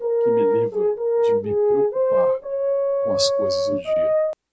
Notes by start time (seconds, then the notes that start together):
0.00 A#4
0.72 G#4
0.96 A#4
1.43 G#4
1.91 C5
2.42 C#5
3.85 D#5